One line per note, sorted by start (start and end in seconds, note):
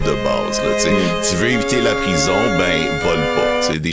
0.00 1.49 G#3
0.00 3.74 G#4
0.00 1.50 C5
0.00 1.49 D#5
1.49 2.99 C#4
1.49 3.00 C#5
1.49 3.74 F5
3.00 3.74 B3
3.00 3.74 D5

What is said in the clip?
de base. Là, mm. Tu veux éviter la prison, ben vole pas. Des